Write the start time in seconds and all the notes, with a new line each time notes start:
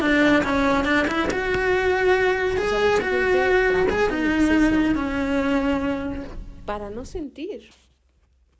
0.00 D4
0.43 C#4
0.84 D4
1.07 E4
1.31 F#4
2.57 G#4
3.00 F#4
3.89 G#4
4.09 D#4
4.95 C#4